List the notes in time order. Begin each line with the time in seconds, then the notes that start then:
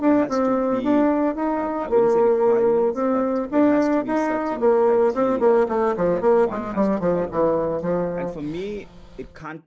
0.00 D4
0.29 C4
0.82 D4
1.35 D#4
1.89 A#3
2.93 C4
3.51 D4
4.06 D#4
4.59 A#3
5.14 C4
5.39 A#3
5.68 A3
5.96 F3
6.20 A#3
6.50 G#3
6.74 G3
7.00 F3
7.31 E3
7.81 F3